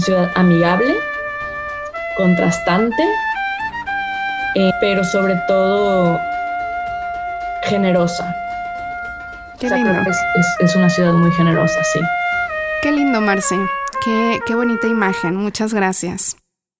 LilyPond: \new Staff \with { instrumentName = "trumpet" } { \time 4/4 \tempo 4 = 125 d''1 | e''2 a''4 g''8 a''16 ais''16 | g''4. f''2~ f''8~ | f''1~ |
f''1 | gis''4 f''4 dis''4 cis''4 | dis''4 f''4 dis''4 f''8 dis''8 | cis''4 c''4 ais'2 | }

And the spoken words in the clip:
ciudad amigable, contrastante, eh, pero sobre todo generosa. Qué lindo. Creo que es, es, una ciudad muy generosa, sí. Qué lindo, Marce. Qué, qué bonita imagen. Muchas gracias.